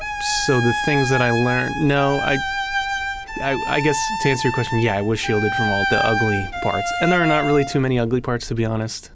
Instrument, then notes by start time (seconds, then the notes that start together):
violin
0.00 G#5
1.95 G5
3.27 A5
5.21 G5
6.52 F5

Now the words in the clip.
so the things that I learned, no, I, I, I guess to answer your question, yeah, I was shielded from all the ugly parts, and there are not really too many ugly parts to be honest.